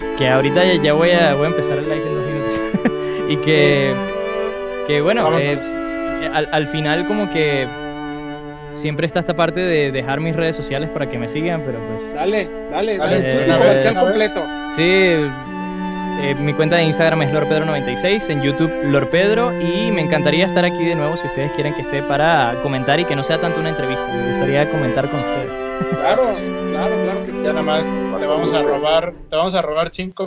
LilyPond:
<<
  \new Staff \with { instrumentName = "violin" } { \time 4/4 \tempo 4 = 66 a'4 d''4 cis''4 d''4~ | d''2 e''4 fis''4~ | fis''2 e''2~ | e''2. fis''4~ |
fis''4 a''4 g''2~ | g''4 a''2.~ | a''4 g''2~ g''8 f''8 | e''4 d''4 b'4 a'4 | }
  \new Staff \with { instrumentName = "violin" } { \time 4/4 e'4 a'2. | b'2 a'2~ | a'1~ | a'1~ |
a'2 b'2 | c''1 | d''4. c''8 d''8 b'8 c''8 d''8 | g'4 a'4 g'2 | }
  \new Staff \with { instrumentName = "viola" } { \time 4/4 cis'4 d'8 fis'8 e'16 fis'16 e'8 fis'4 | g'4. fis'8 e'4 d'4~ | d'2 cis'2~ | cis'2. d'4~ |
d'1 | e'4 f'2.~ | f'4 g'4. f'8 e'8 d'8 | c'4. a8 b8 c'8 d'4 | }
  \new Staff \with { instrumentName = "cello" } { \time 4/4 a8 g8 fis8 d8 a4 d4 | g8 a8 b4 cis'4 d'4 | d2 a2~ | a2. d'4~ |
d'4 fis4 g2 | c'4 f2 f'8 e'8 | d'8 c'8 b8 a8 b8 g8 a8 b8 | c'4 fis4 g4 d4 | }
>>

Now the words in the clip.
que ahorita ya, ya, voy, a, voy a empezar el live en dos minutos, y que, sí. que bueno, al, al final como que siempre está esta parte de dejar mis redes sociales para que me sigan, pero pues... Dale, dale, dale. Eh, comercial completo. Sí, eh, mi cuenta de Instagram es lorpedro96, en YouTube lorpedro, y me encantaría estar aquí de nuevo si ustedes quieren que esté para comentar y que no sea tanto una entrevista. Me gustaría comentar con ustedes. Claro, claro, claro que sí. Ya nada más te vamos, a robar, te vamos a robar cinco